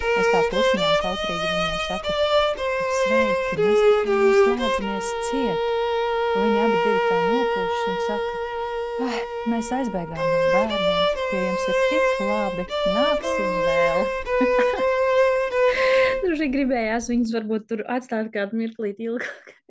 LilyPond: \new Staff \with { instrumentName = "violin" } { \time 4/4 \tempo 4 = 118 ais'4 c''8 d''8 dis''2 | d''4 c''2 gis'4 | g'4 c''8 ais'2~ ais'8~ | ais'1~ |
ais'1 | c''4 d''4 c''2~ | c''4 d''4 c''2 | b'4 c''4. b'8 c''4 | }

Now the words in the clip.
Es tā klusiņām kautrīgi viņiem saku, sveiki, mēs tā kā jau slēdzamies ciet. Un viņi abi divi tā nopūšas un saka, ah, mēs aizbēgām no bērniem, pie jums ir tik labi, nāksim vēl. Tur šī gribējās viņus varbūt tur atstāt kādu mirklīti ilgāk.